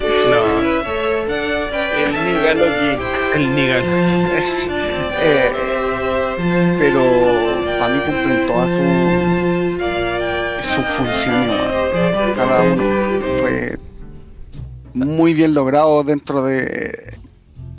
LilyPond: <<
  \new Staff \with { instrumentName = "violin" } { \time 4/4 \tempo 4 = 141 d''4 e''2 fis''4 | g''4 a''8 g''8 f''4 g''4 | a''1 | g''4 e''2 a''4~ |
a''2 g''2 | a''2. f''4 | g''2 f''4 dis''4 | d''4 c''4 b'4 c''4 | }
  \new Staff \with { instrumentName = "violin" } { \time 4/4 a'4. b'8 cis''4 d''4~ | d''4 e''4 d''4 c''4~ | c''2. d''4~ | d''4 c''2.~ |
c''4 d''2 c''4~ | c''2. d''4~ | d''4 dis''4. d''4 c''8~ | c''8 b'8 c''8 gis'8 g'2 | }
  \new Staff \with { instrumentName = "viola" } { \time 4/4 fis'4 e'4 a'2 | b'4 a'2 g'4 | f'1 | g'2. f'4~ |
f'2. e'4 | f'1~ | f'4 dis'8 d'8 c'8 d'8 dis'8 g'8 | gis'8 g'16 f'16 dis'16 d'16 dis'8 d'8 dis'16 f'16 dis'4 | }
  \new Staff \with { instrumentName = "cello" } { \time 4/4 d'4 cis'4 a4 d'4 | cis'8 b8 cis'4 d'4 e'4 | f'4 f4 f'8 e'8 d'8 c'8 | b4 c'2 f4 |
f'8 e'8 d'8 c'8 ais4 c'4 | f2. ais4~ | ais4 c'8 ais8 a8 b8 c'4 | f8 g8 gis8 f8 g4 c4 | }
>>